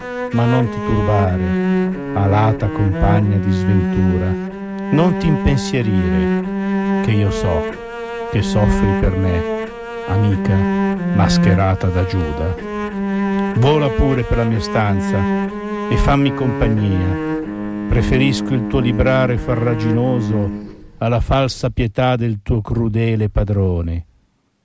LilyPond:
\new Staff \with { instrumentName = "cello" } { \time 4/4 \tempo 4 = 93 b8 ais8 gis4 fis4 cis4 | dis8 e8 fis2 g4~ | g4 fis4 g4 a4 | ais4 g4 a4 ais4 |
g4 f4 ais4. gis8 | g4 a4 ais8 gis8 g4 | gis4 cis4 dis4 gis,4~ | gis,2 dis4 gis,4 | }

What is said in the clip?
ma non ti turbare, alata compagna di sventura, non ti impensierire, che io so che soffri per me, amica mascherata da Giuda. Vola pure per la mia stanza e fammi compagnia. Preferisco il tuo librare farraginoso alla falsa pietà del tuo crudele padrone.